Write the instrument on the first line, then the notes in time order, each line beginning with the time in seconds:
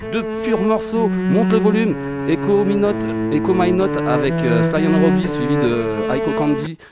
cello
0.00 A3
0.94 F#3
1.89 C#3
2.86 A2
3.78 D3
4.26 E3
4.75 F#3
5.26 D3
5.69 A3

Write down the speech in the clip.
Deux purs morceaux. Monte le volume. Echo My Note, Echo My Note avec euh, Sly and Robbie, suivi de Aiko Candy.